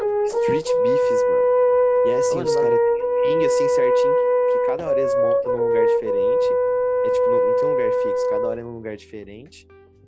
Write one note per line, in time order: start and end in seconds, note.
0.00 0.30 G#4
0.32 0.62 A#4
0.65 2.43 B4
2.43 2.99 A#4
2.99 4.79 B4
4.83 5.43 C#5
5.44 5.57 B4
5.57 6.02 A#4
6.05 8.60 B4